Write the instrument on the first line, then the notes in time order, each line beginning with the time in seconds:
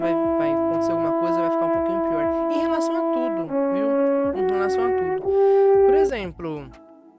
horn
0.00 E4
3.47 C#4
4.34 F#4
5.23 G4